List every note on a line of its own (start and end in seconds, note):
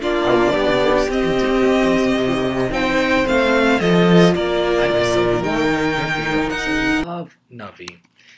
0.00 0.53 A#3
0.00 1.08 D4
0.00 0.53 F4
0.00 1.10 D5
0.53 1.07 B3
0.53 2.69 G4
1.09 2.16 C4
1.09 2.71 C4
1.09 2.72 D#5
2.16 2.70 C3
2.70 3.24 C4
2.70 3.25 D#4
2.70 3.80 C5
2.70 3.26 G5
3.25 3.80 A3
3.25 3.79 C4
3.25 3.80 F5
3.80 4.34 F3
3.80 5.42 F4
3.80 4.34 A4
3.80 4.34 D#5
4.34 4.89 A#3
4.34 7.04 A#4
4.34 5.42 D5
4.89 5.42 A#2
5.42 6.50 D#3
5.42 7.04 D#4
5.42 6.49 G5
6.49 7.04 D#4
6.49 7.03 F#5